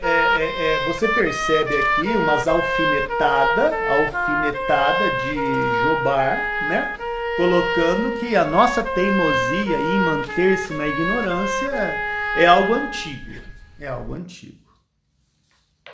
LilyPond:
\new Staff \with { instrumentName = "oboe" } { \time 4/4 \tempo 4 = 146 ais'4 c''4. d''8 dis''4 | d''4 ais'4 c''4. ais'8~ | ais'4 a'4 f'4 c''4~ | c''4 ais'2 gis'4~ |
gis'4 ais'2.~ | ais'8 cis''4 c''2 ais'8~ | ais'4 gis'4 cis''4. c''8~ | c''8 gis'2.~ gis'8 | }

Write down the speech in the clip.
é, é, você percebe aqui umas alfinetada, alfinetada de Jobar, né? Colocando que a nossa teimosia em manter-se na ignorância é algo antigo, é algo antigo.